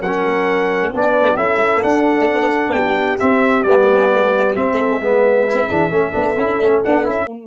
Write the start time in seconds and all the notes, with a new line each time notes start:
0.00 F#3 C#4 A#4 F#5
0.93 B3 D4 B4 D5
1.36 C#4 E4 A4 E5
1.82 D4 F#5
2.72 B3 G4 G5
3.19 C4 E5
3.62 G3 B3 D5
4.55 C4 E5
4.77 A4
5.00 G#3 B3 B4
5.48 E4
5.67 E3 D4 G#4
5.91 A3 C#4 A4
6.12 B3 D4
6.37 C#4 E4
6.60 A3 C#4
6.83 D4 F#5
7.04 C#4 E4 E5